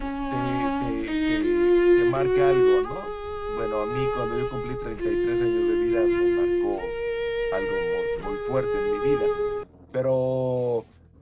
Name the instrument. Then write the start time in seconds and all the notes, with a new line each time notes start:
viola
0.00 C#4
1.07 D#4
1.43 F4
2.15 F#4
2.84 G#4
4.99 F4
6.78 A#4
8.22 G#4